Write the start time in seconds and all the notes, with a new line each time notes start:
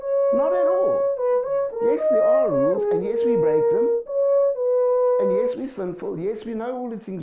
0.00 C#5
1.17 B4
1.43 C#5
1.72 A#4
1.98 D#5
2.49 C#5
2.74 G#4
3.00 A#4
4.06 C#5
4.54 B4